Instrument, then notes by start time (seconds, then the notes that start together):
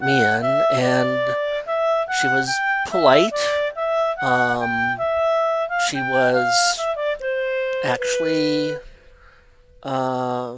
clarinet
0.00 F#5
0.41 E5
0.81 D5
1.65 E5
2.07 F#5
2.45 G5
2.90 E5
3.30 D5
3.75 E5
4.16 F#5
4.58 G5
4.97 E5
5.68 F5
5.93 G5
6.33 F5
6.77 E5
6.95 D5
7.20 C5
7.98 B4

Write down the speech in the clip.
me in, and she was polite. Um, she was actually uh,